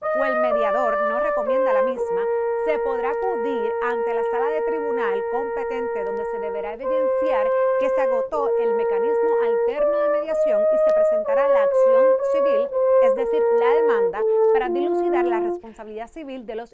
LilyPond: \new Staff \with { instrumentName = "horn" } { \time 4/4 \tempo 4 = 123 dis''4 d''2 c''4 | ais'1~ | ais'1~ | ais'2 c''2~ |
c''4 ais'2. | d''4 dis''2 cis''4 | c''4 cis''4 c''4 ais'4~ | ais'4 a'4 f'2 | }